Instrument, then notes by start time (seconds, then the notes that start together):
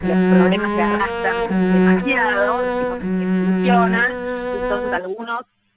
cello
0.02 F#3
0.52 G#3
1.00 A#3
1.50 F#3
2.00 B3
3.01 F#3
3.99 B3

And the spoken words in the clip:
que los problemas se arrastran demasiado, que no se solucionan, y entonces algunos